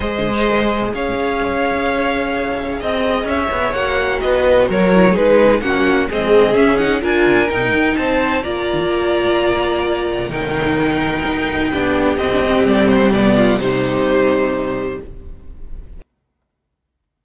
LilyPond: <<
  \new Staff \with { instrumentName = "violin" } { \time 4/4 \tempo 4 = 128 dis''2 f''2~ | f''2 dis''4 e''4 | fis''4 dis''4 cis''4 b'4 | fis''4 dis''4 e''8 fis''8 gis''4 |
g''4 a''4 ais''2~ | ais''2 g''2~ | g''2 dis''4 d''8 c''8 | d''4 c''2. | }
  \new Staff \with { instrumentName = "violin" } { \time 4/4 c''2 cis''2~ | cis''2 dis''4 cis''4~ | cis''4 b'4 ais'4 gis'4 | fis'4 gis'2 ais'4~ |
ais'4 c''4 d''2~ | d''2 ais'2~ | ais'4 g'2.~ | g'8 f'8 dis'2. | }
  \new Staff \with { instrumentName = "viola" } { \time 4/4 gis'1~ | gis'1 | fis'2~ fis'8 e'8 dis'4 | cis'4 gis4 cis'8 dis'8 f'4 |
dis'2 f'2~ | f'2 dis'2~ | dis'4 d'4 c'16 d'16 c'4. | b4 g2. | }
  \new Staff \with { instrumentName = "cello" } { \time 4/4 gis2 cis'2~ | cis'2 c'4 cis'8 b8 | ais4 b4 fis4 gis4 | ais4 c'4 cis'4 d'4 |
dis'4 c'4 ais2~ | ais2 dis2 | dis'4 b4 c'4 g4~ | g4 c2. | }
>>